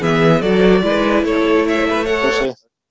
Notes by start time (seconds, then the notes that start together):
0.00 E3 B3 G#4 E5
0.41 F#3 F#4 A4 D5
0.82 G#3 E4 B4
1.23 A3 A4 C#5
1.66 C#5 E5
1.90 B4
2.04 A4 C#5 F#5